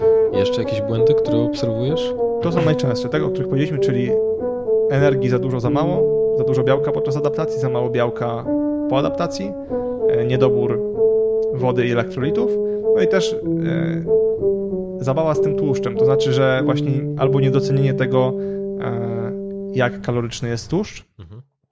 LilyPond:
\new Staff \with { instrumentName = "tuba" } { \time 4/4 \tempo 4 = 96 a8 b8 cis'8 a8 d'8 cis'8 b8 ais8 | b4 fis4 g8 a8 b8 a8 | g8 fis8 d8 a2~ a8~ | a4. d'4 cis'4 b8 |
a8 gis4 a4 fis4 gis8~ | gis8 a4 e4 a8 g8 fis8~ | fis8 g4 a4 d4 g8~ | g1 | }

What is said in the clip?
Jeszcze jakieś błędy, które obserwujesz? To są najczęstsze, tego, o których powiedzieliśmy, czyli energii za dużo, za mało, za dużo białka podczas adaptacji, za mało białka po adaptacji, e, niedobór wody i elektrolitów, no i też e, zabawa z tym tłuszczem, to znaczy, że właśnie albo niedocenienie tego, e, jak kaloryczny jest tłuszcz, mhm.